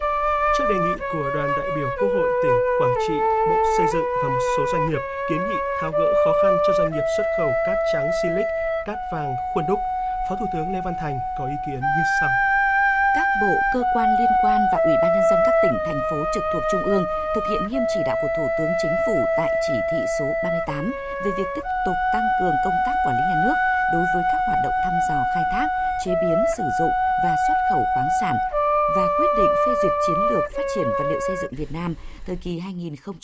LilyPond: \new Staff \with { instrumentName = "flute" } { \time 4/4 \tempo 4 = 61 d''4 cis''4 b'4 a'4 | b'4 cis''4 d''4 e''4~ | e''4 fis''2. | g''2 fis''4 e''4 |
dis''2 e''2~ | e''4 cis''4 fis''2~ | fis''2~ fis''8 e''8 fis''4~ | fis''4 d''2 cis''4 | }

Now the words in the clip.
Trước đề nghị của đoàn đại biểu Quốc hội tỉnh Quảng Trị, Bộ Xây dựng và một số doanh nghiệp kiến nghị tháo gỡ khó khăn cho doanh nghiệp xuất khẩu cát trắng silic, cát vàng khuôn đúc, Phó Thủ tướng Lê Văn Thành có ý kiến như sau các bộ, cơ quan liên quan và Ủy ban Nhân dân các tỉnh, thành phố trực thuộc Trung ương thực hiện nghiêm chỉ đạo của Thủ tướng Chính phủ tại chỉ thị số 38 về việc tiếp tục tăng cường công tác quản lý nhà nước đối với các hoạt động thăm dò khai thác, chế biến, sử dụng và xuất khẩu khoáng sản, và quyết định phê duyệt chiến lược phát triển vật liệu xây dựng Việt Nam thời kỳ